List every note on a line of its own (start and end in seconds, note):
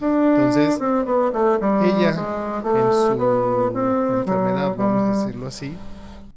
0.00 0.79 D4
0.79 1.05 C4
1.05 1.31 B3
1.32 1.59 A3
1.60 2.13 G3
2.15 2.63 G#3
2.63 3.16 A3
3.18 3.71 B3
3.74 4.25 C4
4.25 4.76 F#3
4.76 5.30 G3